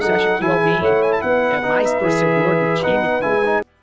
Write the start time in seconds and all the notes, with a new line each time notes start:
0.00 F#3 D#4 A4 F#5
0.39 E3 E4 G#4 G#5
0.79 A3 C#5 F#5
1.02 G#5
1.12 A5
1.21 B3 B4 F#5
1.62 D#4
1.84 E5
2.00 E3 G#4
2.82 B3 D#4 F#5
3.21 G#3 E4 G#5
3.45 D#4